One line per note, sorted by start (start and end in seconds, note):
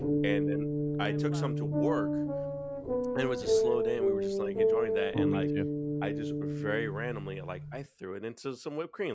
0.00 1.71 D3
1.71 2.25 D4
2.25 2.83 C#4
2.87 3.44 B3
3.45 3.98 A3
3.98 4.55 G3
4.55 5.12 A3
5.15 6.86 D3